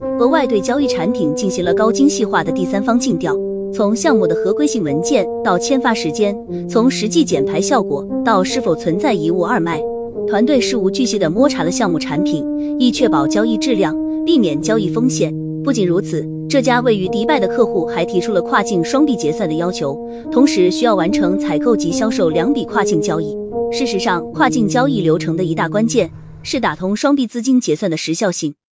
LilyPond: \new Staff \with { instrumentName = "tuba" } { \time 4/4 \tempo 4 = 74 c'4 b4 g4 c'4 | g4 a4 ais2 | f4 g4 c'8 ais8 gis4 | ais8 gis8 g4 c'4 d'4 |
dis'2 dis2~ | dis4 ais2.~ | ais4 dis'4 d'4 c'8 ais8 | gis4 ais4 dis2 | }